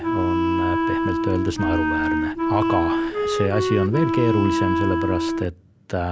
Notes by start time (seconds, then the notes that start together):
0.00 E4
1.54 D#4
2.35 E4
3.11 G#4
3.48 F#4
3.90 E4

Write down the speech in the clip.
on pehmelt öeldes naeruväärne. aga see asi on veel keerulisem, sellepärast et